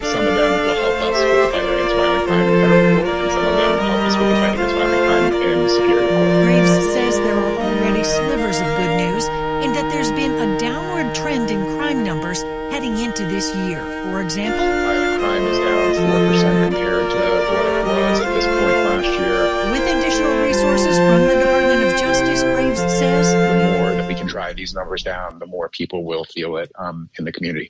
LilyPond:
<<
  \new Staff \with { instrumentName = "violin" } { \time 4/4 \tempo 4 = 79 f''4. e''8 d''4 c''4 | d''4 dis''4 f''4 d''4~ | d''2 dis''4 f''4 | g''1~ |
g''2. f''4 | dis''2 d''4. dis''8 | f''4 g''2 a''4 | g''2 f''2 | }
  \new Staff \with { instrumentName = "violin" } { \time 4/4 d''4 c''4. ais'8 a'4 | ais'2 c''4 ais'4~ | ais'1~ | ais'1~ |
ais'1 | c''4 a'4 ais'2 | c''4 d''4 c''2~ | c''1 | }
  \new Staff \with { instrumentName = "viola" } { \time 4/4 a'4. g'8 f'2~ | f'4 g'4 f'2~ | f'2 dis'4. d'8 | dis'1~ |
dis'2. f'4~ | f'2. g'4 | f'2 e'4 f'4~ | f'4 e'4 a'2 | }
  \new Staff \with { instrumentName = "cello" } { \time 4/4 d'4 a4 ais4 f4 | ais8 a8 g4 a4 ais4 | f4 gis4 g8 dis8 ais4 | dis1~ |
dis4 dis'2 d'4 | a4 f4 ais4 a8 g8 | a4 ais4. a8 g8 f8 | c'4 c4 f2 | }
>>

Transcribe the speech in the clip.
Some of them will help us with the fight against violent crime in federal court, and some of them will help us with the fight against violent crime in superior court. Graves says there are already slivers of good news in that there's been a downward trend in crime numbers heading into this year. For example, violent crime is down 4% compared to what it was at this point last year. With additional resources from the Department of Justice, Graves says, the more that we can drive these numbers down, the more people will feel it um, in the community.